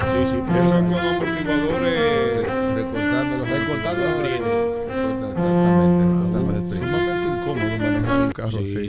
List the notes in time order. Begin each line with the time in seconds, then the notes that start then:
0.00 C4
0.48 F3
0.96 F4
1.22 E4
1.45 D4
1.72 C4
1.95 A#3
2.47 C4
2.94 D4
3.44 E4
3.91 F4
4.39 A#3
4.88 C4
5.35 F3
6.81 F4
7.56 E4
7.79 D4
8.06 C#4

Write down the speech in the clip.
sí, sí, porque Eso es con amortiguadores Re- recortando los Recortando amortiguadores, recorta- exactamente, recortan uh, los springs. sumamente incómodo manejar un carro sí, así.